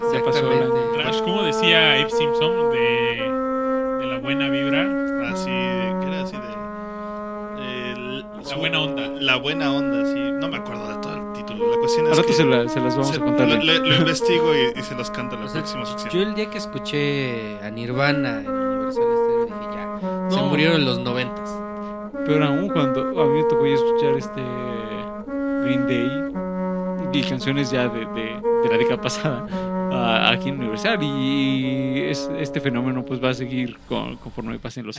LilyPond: \new Staff \with { instrumentName = "bassoon" } { \time 4/4 \tempo 4 = 57 ais4 a4 ais4 c'4 | cis'4 fis4 gis2 | cis4 cis'4 gis4 ais4 | dis'8 d'8 c'8 ais8 gis2~ |
gis4 cis'8 c'8 ais8 gis8 fis4 | gis4 cis'8 c'8 ais4 gis4 | cis'4 fis4 gis4 ais8 gis8 | fis4 gis4 cis2 | }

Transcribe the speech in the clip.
Ya pasó el año. Rash, como decía Abe Simpson de, de la buena vibra, Así, de- que era así de... La buena onda. La buena onda, sí. No me acuerdo de todo el título. La cuestión es Al rato que se, la- se las vamos se- a contar lo, bien. le- lo investigo y, y se los canto en la o sea, próxima sección. Yo el día que escuché a Nirvana en Universal Stereo dije, ya, se No. murieron en los noventas. Pero aún cuando a mí me tocó ya escuchar este Green Day y canciones ya de, de- de la década pasada aquí en Universal y es- este fenómeno pues va a seguir con- conforme pasen los